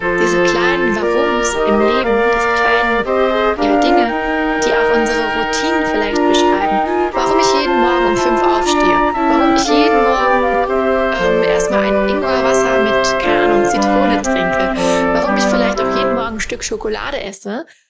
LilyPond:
<<
  \new Staff \with { instrumentName = "flute" } { \time 4/4 \tempo 4 = 118 c''2 d''4 dis''4 | f''2 dis''4 f''4 | g''1 | ais''4 g''8 gis''8 ais''4 a''8 ais''8 |
a''4 ais''4 a''8 g''8 f''4 | g''8 f''8 e''4 d''2 | e''2 f''2 | e''4 d''2 c''4 | }
  \new Staff \with { instrumentName = "oboe" } { \time 4/4 a'2 ais'4. c''8 | d''2 c''4 ais'4~ | ais'1~ | ais'2 c''2~ |
c''4 d''4 e''4 d''4~ | d''4 c''2 b'4 | c''2. b'4 | g'4 a'4 g'8 f'8 e'4 | }
  \new Staff \with { instrumentName = "viola" } { \time 4/4 f'2. g'4 | ais'2 g'8 gis'8 g'8 f'8 | dis'1 | f'4 dis'8 f'8 g'4 f'4~ |
f'2 e'4 a'4 | g'2 a'4 g'4~ | g'2 f'4 d'4 | c'2 b4 g4 | }
  \new Staff \with { instrumentName = "bassoon" } { \time 4/4 f2 ais4 dis4 | ais2 c'4 d'4 | dis'4 dis2 dis'4 | d'4 dis'4 e'4 f'4 |
e'4 d'4 cis'4 d'8 c'8 | b4 c'4 f4 g4 | c2 d4 g4 | c'4 f4 g4 c4 | }
>>